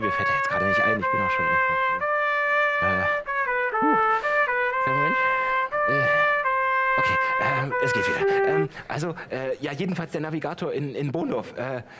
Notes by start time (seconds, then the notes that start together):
0.00 C#5
0.49 D5
1.01 C5
2.00 D5
3.26 C#5
3.46 B4
3.72 A4
4.22 D5
4.47 B4
4.71 C5
5.71 D5
6.44 C5
7.70 B4
8.20 G4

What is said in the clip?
Mir fällt er jetzt gerade nicht ein. Ich bin auch schon. Äh, huh, kleinen Moment. Okay, ähm, es geht wieder. Ähm, also, äh, ja, jedenfalls der Navigator in, in Bohndorf, äh,